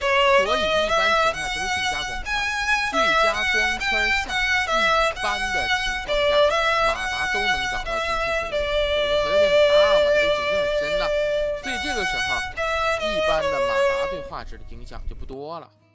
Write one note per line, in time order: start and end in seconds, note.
0.01 0.45 C#5
0.45 0.88 D#5
0.88 1.33 E5
1.33 2.23 F#5
2.25 2.92 G#5
2.92 3.33 E5
3.33 3.78 F#5
3.80 4.24 G5
4.29 4.67 F#5
4.67 5.12 E5
5.16 6.05 F#5
6.08 6.50 D5
6.50 6.95 E5
6.95 7.85 F#5
7.85 8.51 E5
8.51 11.63 D5
11.63 12.52 F#5
12.57 12.99 E5
12.99 13.40 D#5
13.40 14.30 C#5